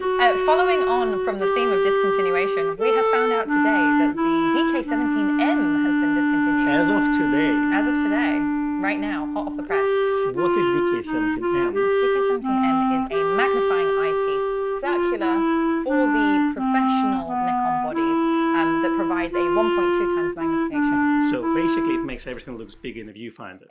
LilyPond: \new Staff \with { instrumentName = "clarinet" } { \time 4/4 \tempo 4 = 87 fis'2 g'2 | a'4 d'4 e'4 d'4~ | d'1~ | d'2 g'4 f'4 |
dis'8 f'8 g'4 c'4 g'4~ | g'4. f'8 e'4 d'4 | c'4 b4 e'2 | f'4. e'8 d'4 e'4 | }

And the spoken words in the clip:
Uh, following on from the theme of discontinuation, we have found out today that the DK17M has been discontinued As of today, as of today. right now, hot off the press. What is DK17M? DK17M is a magnifying eyepiece, circular for the professional Nikon bodies um, that provides a 1.2 times magnification. So basically, it makes everything looks big in the viewfinder.